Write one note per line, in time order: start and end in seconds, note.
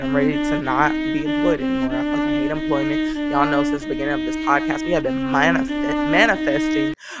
0.00 0.31 C4
0.31 0.63 D4
0.63 1.25 D#4
1.25 1.57 D4
1.59 1.90 C4
1.90 2.53 D4
2.55 3.15 D#4
3.15 3.78 D4
3.81 5.04 D#4
5.04 5.67 C4
5.68 6.31 D4
6.34 6.94 D#4